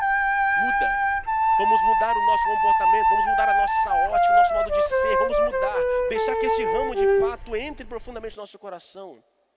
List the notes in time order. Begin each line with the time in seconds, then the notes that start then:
0.00 G5
1.25 A5
2.06 A#5
2.44 A5
3.25 G5
3.66 A5
3.88 G5
4.11 F5
4.48 E5
4.68 D5
4.90 C5
5.30 D5
5.50 C5
5.72 B4
6.13 A4
6.93 G4